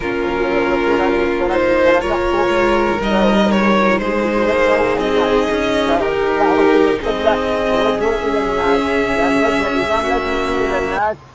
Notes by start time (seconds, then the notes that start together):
0.00 A#3 C#4 F4 A#4
1.48 D#4 C5
1.99 F4 A#4 C#5
2.48 G#3
3.00 G3 D#4 D#5
3.51 C#5
3.98 G#3 G#4 C5
4.50 A#3
4.97 C4 D#5
5.50 C#4
5.98 D#4 G4 A#4
7.00 C4 G#4 D#5
7.99 C#4 E5
10.00 A#3 F#4